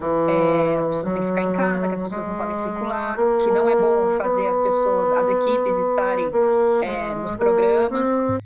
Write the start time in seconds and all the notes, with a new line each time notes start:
0.00 E3
1.04 F#3
2.10 G#3
3.16 A#3
4.21 B3
6.32 A#3
6.85 G#3
7.38 A#3
7.89 C4